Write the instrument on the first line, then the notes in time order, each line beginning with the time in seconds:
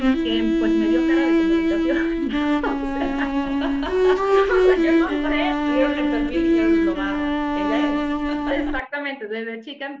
viola
0.00 C4
0.13 E4
2.31 D4
2.62 C#4
3.87 F#4
4.16 G4
4.47 F#4
4.76 E4
5.08 D4
6.33 E4
6.94 D4